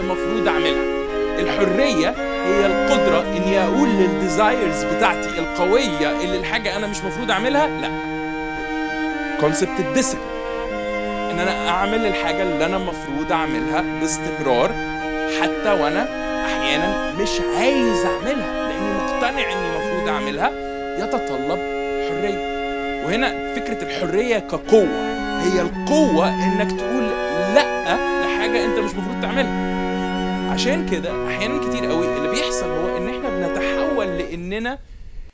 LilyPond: <<
  \new Staff \with { instrumentName = "violin" } { \time 4/4 \tempo 4 = 56 cis''4 dis''4 f''4 dis''8 f''8~ | f''2 g''2~ | g''2 f''2 | g''2. gis''4 |
ais''4 gis''2 f''4~ | f''2. fis''4 | a''4 gis''2 fis''4~ | fis''4 dis''2 cis''4 | }
  \new Staff \with { instrumentName = "violin" } { \time 4/4 gis'2 cis''8 c''8 ais'4 | c''4 ais'2.~ | ais'4 c''2 ais'4~ | ais'2 dis''2~ |
dis''8 cis''8 dis''8 cis''8 c''4 cis''4~ | cis''1~ | cis''4 d''4 cis''8 b'8 ais'4~ | ais'4 fis'2. | }
  \new Staff \with { instrumentName = "viola" } { \time 4/4 f'4 dis'4 cis'4 dis'4~ | dis'4 d'4 dis'2~ | dis'2. d'4 | dis'2 ais'4 dis'4 |
f'4 dis'4 gis'2~ | gis'2. cis'4 | fis'2 f'4 cis'4~ | cis'4 b2 cis'4 | }
  \new Staff \with { instrumentName = "cello" } { \time 4/4 cis'4 c'4 ais8 gis8 g4 | gis4 ais4 dis2 | dis'8 d'8 c'8 ais8 gis4 ais4 | dis2 dis'8 d'8 c'4 |
ais4 c'4 ais8 gis8 cis'4~ | cis'2. a8 gis8 | fis4 b4 cis'4 fis4~ | fis4 b,4 b4 ais4 | }
>>